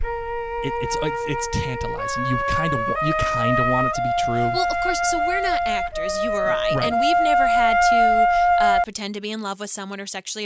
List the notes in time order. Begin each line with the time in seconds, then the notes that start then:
0.02 A#4
1.97 C#5
2.95 D#5
3.93 F5
5.92 D#5
6.90 F5